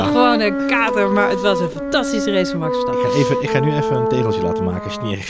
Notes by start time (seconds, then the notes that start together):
0.00 D4
0.41 C#4
0.83 B3
1.74 C#4
2.59 B3
3.43 A3
4.70 G#3